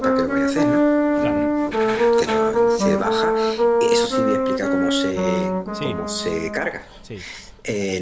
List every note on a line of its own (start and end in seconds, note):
0.00 0.26 C4
0.27 0.53 C#4
0.54 1.72 D4
1.72 1.97 A3
1.97 2.23 A#3
2.25 2.52 A3
2.53 2.78 A#3
2.78 3.01 G3
3.01 3.54 A3
3.56 4.09 A#3
4.09 4.60 C4
4.60 5.13 C#4
5.15 5.65 F#3
5.65 6.70 G#3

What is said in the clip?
para qué lo voy a hacer, ¿no? Claro. Mm, te lo- se baja. Y Eso sí voy a explicar cómo se, Sí. cómo se carga. Sí. Eh,